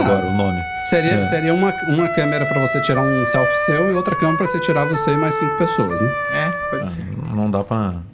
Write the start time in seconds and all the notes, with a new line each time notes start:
0.00 F#5
1.97 E5
2.94 D5
3.93 C#5
4.44 B4
4.93 A4
5.89 D5